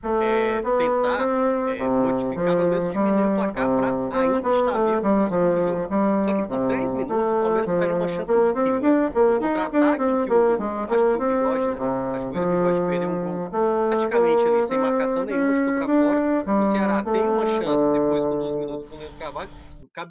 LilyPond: \new Staff \with { instrumentName = "bassoon" } { \time 4/4 \tempo 4 = 102 a4 b4 c'4 c4 | f4 g4 c4 c'8 b8 | a8 g8 f4 g4 c4 | a4 f4 ais8 c'8 d'8 ais8 |
dis'8 d'8 c'8 ais8 gis8 ais8 c'4 | c4 f2 a4 | ais4 c'4 cis'4 d'4 | g4 a4 d2 | }